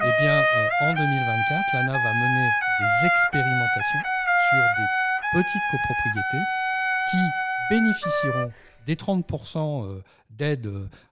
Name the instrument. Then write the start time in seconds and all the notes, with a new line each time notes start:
trumpet
0.00 D#5
0.70 F5
0.95 G5
1.92 G#5
2.61 F#5
2.82 F5
3.32 F#5
3.79 G#5
4.03 F#5
4.26 F5
4.74 F#5
5.21 G#5
6.15 F#5
8.02 D5